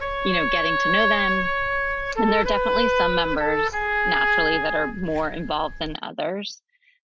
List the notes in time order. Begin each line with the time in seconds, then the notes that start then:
0.00 C#5
2.15 A4
2.45 B4
3.39 A4
3.72 G#4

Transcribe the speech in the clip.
you know, getting to know them. And there are definitely some members naturally that are more involved than others.